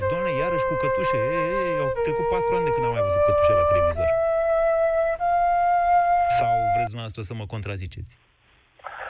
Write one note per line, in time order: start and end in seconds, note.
0.00 1.95 C5
1.95 2.93 A#4
2.95 3.93 D5
3.94 5.17 E5
5.18 6.87 F5